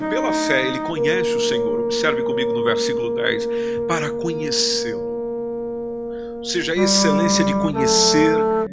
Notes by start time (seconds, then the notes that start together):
0.00 D#4
0.93 A#3
6.76 G3
7.73 A3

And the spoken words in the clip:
pela fé ele conhece o Senhor. Observe comigo no versículo 10, para conhecê-lo. Ou seja, a excelência de conhecer